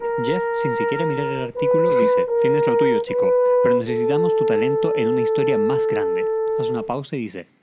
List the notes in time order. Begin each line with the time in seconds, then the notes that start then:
0.00 A#4
1.55 B4
2.27 A#4
3.07 B4
3.86 A4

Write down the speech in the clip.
Jeff, sin siquiera mirar el artículo, dice, tienes lo tuyo, chico, pero necesitamos tu talento en una historia más grande. Hace una pausa y dice,